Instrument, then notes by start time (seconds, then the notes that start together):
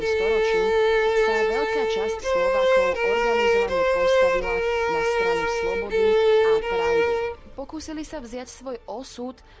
violin
0.00 A4
2.23 C5
2.94 A#4
3.69 C5
4.41 A#4
5.90 A4
6.61 A#4